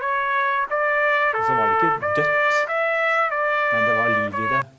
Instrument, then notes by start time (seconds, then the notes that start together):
trumpet
0.00 C#5
0.70 D5
1.33 A4
2.01 D5
2.67 E5
3.30 D5
4.32 C#5